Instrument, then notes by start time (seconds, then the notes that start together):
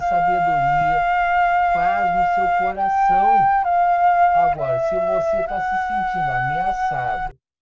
flute
0.00 F5
2.76 G5
3.64 F5
4.56 E5
5.46 F#5